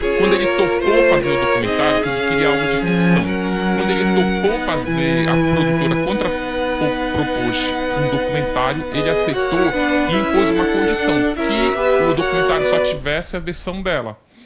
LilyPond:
<<
  \new Staff \with { instrumentName = "violin" } { \time 4/4 \tempo 4 = 148 cis''2 c''4 cis''4 | dis''4 f''2 gis''4 | fis''1 | gis''2. fis''4~ |
fis''1~ | fis''2 dis''4 fis''4~ | fis''4 e''4 fis''2 | e''2 fis''4 d''4 | }
  \new Staff \with { instrumentName = "violin" } { \time 4/4 gis'4 ais'4 c''4 ais'4 | gis'1 | ais'2. b'4~ | b'1~ |
b'1~ | b'2. cis''4 | b'4. a'2~ a'8 | ais'4 b'4 cis''4 b'4 | }
  \new Staff \with { instrumentName = "viola" } { \time 4/4 f'1 | dis'4 cis'2.~ | cis'2. dis'4 | e'2. dis'4~ |
dis'1~ | dis'2 gis'4 fis'8 e'8 | d'4 e'2 d'4 | e'8 fis'8 g'4 fis'2 | }
  \new Staff \with { instrumentName = "cello" } { \time 4/4 cis'8 c'8 ais4 a4 ais4 | c'4 cis'2 f4 | fis2. b4 | e2. b4~ |
b1~ | b2. ais4 | b4 cis'4 d'2 | cis'4 b4 ais4 b4 | }
>>